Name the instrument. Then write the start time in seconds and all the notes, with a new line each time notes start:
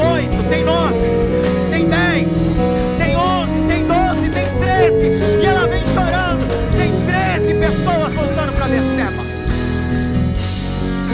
tuba
0.01 B2
0.45 B3
0.90 A#3
1.30 B3
1.74 E3
2.56 B3
3.04 C#4
3.46 D#4
3.90 E4
4.07 D#4
4.33 C#4
4.52 B3
4.75 A3
5.19 G#3
5.58 A#3
5.84 C4
6.05 C#4
6.27 C4
6.47 A#3
6.71 G#3
6.90 F#3
7.33 G#3
7.76 C#3
8.20 C#4
8.66 C4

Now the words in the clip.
oito, tem nove, tem dez, tem onze, tem doze, tem treze. E ela vem chorando. Tem treze pessoas voltando para Berseba.